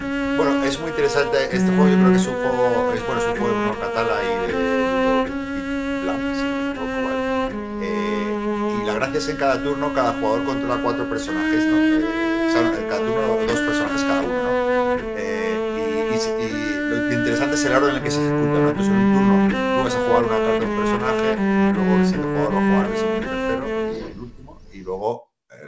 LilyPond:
\new Staff \with { instrumentName = "cello" } { \time 4/4 \tempo 4 = 80 cis'4 ais4 fis4 b4 | ais8 gis8 ais4 c'4 cis'4~ | cis'4 c'4 gis2 | cis'2. dis'4 |
e'4 a4 d'8 cis'8 b4 | a2 d'2 | d4 g4 c'8 b8 a8 gis8 | a8 g8 fis8 d8 g8 a8 c'8 a8 | }